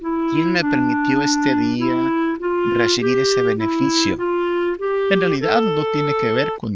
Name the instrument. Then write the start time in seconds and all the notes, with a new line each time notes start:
clarinet
0.00 E4
0.58 D4
1.77 E4
2.39 F4
2.98 G4
3.57 E4
4.16 F4
4.78 G4
5.40 A4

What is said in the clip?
¿Quién me permitió este día recibir ese beneficio. En realidad no tiene que ver con